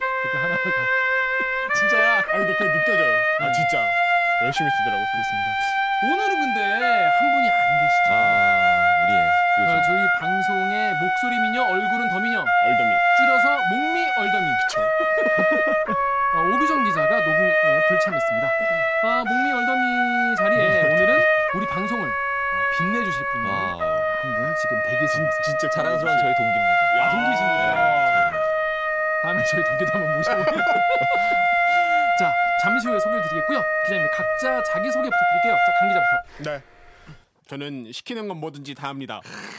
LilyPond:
\new Staff \with { instrumentName = "trumpet" } { \time 4/4 \tempo 4 = 53 c''4. d''8 dis''4 f''4 | g''2 f''2~ | f''4 fis''2 f''4 | fis''4 dis''4 cis''4 dis''4 |
e''4 fis''4 dis''4 cis''4~ | cis''4 dis''2 f''4 | fis''8 f''8 dis''2 f''4~ | f''4 dis''2 f''4 | }